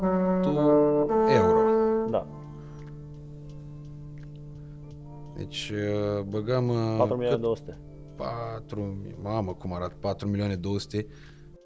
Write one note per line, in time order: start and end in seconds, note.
0.00 0.53 F#3
0.53 1.05 D3
1.07 2.11 A3
2.11 11.56 D3